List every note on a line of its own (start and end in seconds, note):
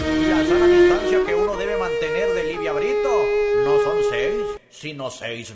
0.00 0.47 D#4
0.47 0.98 F4
1.01 1.25 F#4
1.25 1.50 G#4
1.53 2.53 A#4
2.53 4.57 G#4